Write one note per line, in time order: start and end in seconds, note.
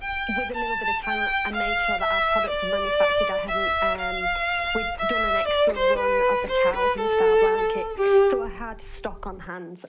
0.00 0.50 G5
0.53 1.02 A5
1.02 1.51 G5
1.53 1.99 F5
1.99 2.47 E5
2.47 3.46 D5
3.47 3.97 E5
3.97 4.97 F5
4.98 5.45 E5
5.45 5.70 D5
5.75 5.96 C5
5.96 6.46 B4
6.48 6.73 C5
6.74 6.97 B4
6.97 7.96 A4
7.96 8.45 G4